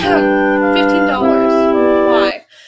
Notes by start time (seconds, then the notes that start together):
0.00 G3 D4 B4 G5
0.61 F5
1.15 C4 E4 G4 E5
1.73 B3 D5